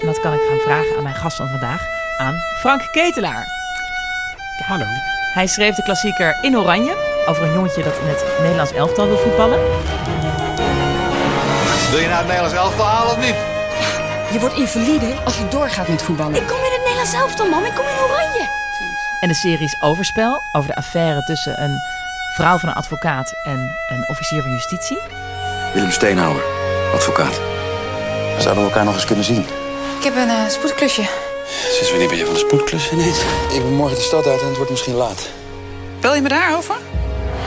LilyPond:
\new Staff \with { instrumentName = "violin" } { \time 4/4 \tempo 4 = 55 a'4 e''2 fis''4 | g''4 fis''4 d''4 cis''4 | b'4 fis''4. e''8 dis''4~ | dis''2. gis''4~ |
gis''2. fis''4~ | fis''4 e''2 fis''4 | cis''4 dis''2 cis''4~ | cis''4 b'8 gis'8 ais'4 b'4 | }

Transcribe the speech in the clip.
En dat kan ik gaan vragen aan mijn gast van vandaag, aan Frank Ketelaar. Ja. Hallo. Hij schreef de klassieker In Oranje over een jongetje dat in het Nederlands elftal wil voetballen. Wil je nou het Nederlands elftal halen of niet? Je wordt invalide als je doorgaat met voetballen. Ik kom in het Nederlands elftal, man. Ik kom in Oranje. En de serie is Overspel over de affaire tussen een vrouw van een advocaat en een officier van justitie. Willem Steenhouwer, advocaat. Zouden we elkaar nog eens kunnen zien? Ik heb een uh, spoedklusje. Sinds wanneer ben je van de spoedklus ineens? Ik ben morgen de stad uit en het wordt misschien laat. Bel je me daarover?